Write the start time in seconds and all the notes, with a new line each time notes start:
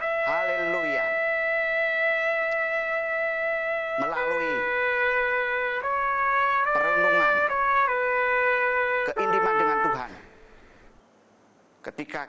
0.00 E5
4.15 B4
5.82 C#5
6.65 D5
7.49 C#5
7.87 B4
9.16 A4